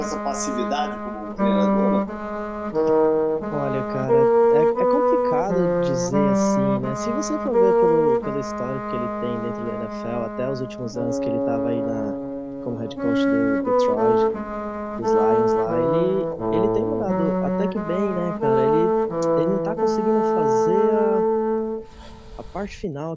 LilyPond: \new Staff \with { instrumentName = "bassoon" } { \time 4/4 \tempo 4 = 88 gis2 g4 gis4 | dis4 gis4 ais4 b4 | f4 g4 gis4 ais4 | gis1 |
cis2. cis'4 | b8 a8 gis4 a4 e4 | a,4 fis4 gis4 a4 | e4 a2. | }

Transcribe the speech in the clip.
essa passividade como treinador, não? Olha, cara, é, é, complicado dizer assim, né? Se você for ver pelo, pelo histórico que ele tem dentro da NFL, até os últimos anos que ele estava aí na, como head coach do Detroit, dos Lions lá, ele, ele tem mandado até que bem, né, cara? Ele, ele não tá conseguindo fazer a, a parte final,